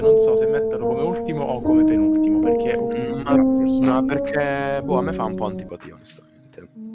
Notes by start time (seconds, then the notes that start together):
0.00 A3
0.81 A#3
1.64 D#4
2.43 A#3
3.28 C4
4.07 C#4
4.88 F#3